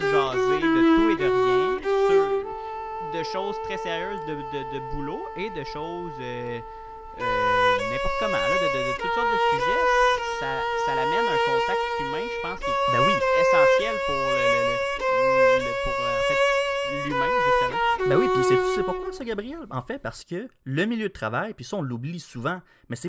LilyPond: \new Staff \with { instrumentName = "violin" } { \time 4/4 \tempo 4 = 100 g'8 fis'8 e'4 fis'4 g'4 | a'1~ | a'1 | b'4 cis''2 ais'4 |
b'4 ais'2.~ | ais'4 cis''4 c''4 cis''4~ | cis''4 c''4 cis''2~ | cis''8 b'4 ais'8 fis'2 | }